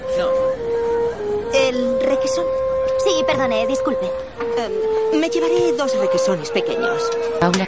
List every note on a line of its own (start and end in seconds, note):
0.00 0.56 C5
0.56 1.15 A#4
1.15 1.42 G#4
1.42 1.71 A#4
1.72 4.34 C5
4.36 4.65 A#4
4.65 5.23 A4
5.24 5.80 A#4
5.80 6.39 C5
6.39 7.55 A#4